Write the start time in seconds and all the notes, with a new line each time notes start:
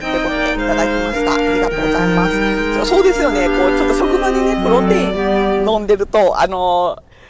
0.00 C4 D#4 D#5 G5
0.26 A#3 D5
0.55 G#3 C5 F5
1.11 A#3 D4 A#4
1.70 D#3 D#4 G5
1.98 F3
2.31 G3
2.58 G#3
2.86 A#3 F5
3.12 D4
3.28 G#4
3.43 B3 G4
3.98 C4 D#5
4.27 C4
4.56 F#3 A4
4.87 D5
5.12 G3 B3 G4